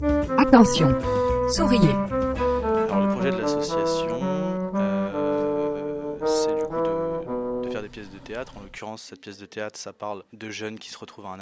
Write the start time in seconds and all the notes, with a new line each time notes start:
0.00 D4
0.27 C4
0.53 B3
0.77 C4
1.01 B3
1.55 G3
2.09 C4
2.37 B3
2.61 A3
2.90 G3
3.17 F#3
3.40 D3
3.67 E3
4.19 F#3
4.72 G3
5.11 D3
6.19 D#3
6.69 E3
7.25 B2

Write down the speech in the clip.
Attention, souriez. Alors le projet de l'association, c'est du coup de, de, faire des pièces de théâtre. En l'occurrence, cette pièce de théâtre, ça parle de jeunes qui se retrouvent à un